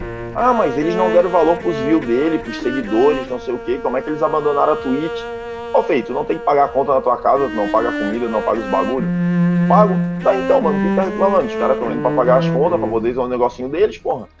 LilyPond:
\new Staff \with { instrumentName = "cello" } { \time 4/4 \tempo 4 = 147 ais,4 ais4 a4 ais4 | a4 ais4 dis'8 d'8 c'4 | ais1~ | ais1~ |
ais2 dis'4 d'4 | ais4 c'4 f2~ | f4 c'4 g4 gis4 | a4 d4 e4 a,4 | }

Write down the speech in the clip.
Ah, mas eles não deram valor pros views dele, pros seguidores, não sei o que. Como é que eles abandonaram a Twitch? Ô, feito, tu não tem que pagar a conta na tua casa, tu não paga a comida, tu não paga os bagulho? Pago. Tá então, mano, o que, que tá reclamando? Os caras estão indo pra pagar as contas, pra poder fazer um negocinho deles, porra.